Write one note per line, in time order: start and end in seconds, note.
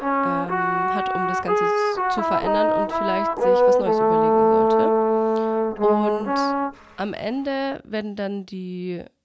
0.00 0.48 C#4
0.48 1.44 F#4
1.47 1.95 G#4
1.96 2.18 F#4
2.18 2.42 E4
2.45 2.89 D#4
2.89 3.37 E4
3.39 3.84 B3
3.84 5.76 A3
5.76 6.24 G#3
6.24 6.72 C#4